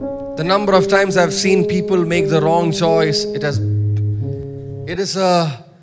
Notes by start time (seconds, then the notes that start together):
0.00 C#4
0.72 G3
1.41 G#3
2.12 G3
2.83 G#3
3.51 G#2
4.21 C#3